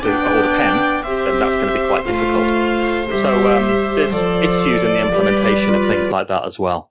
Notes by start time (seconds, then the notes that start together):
0.00 B3 D4 D5 G5
1.02 C4 G4 C5 E5
2.04 A3 F4 F5
3.07 G3 G4 E5
4.10 F3 A4 D5
5.11 G3 G4 B4
5.64 F4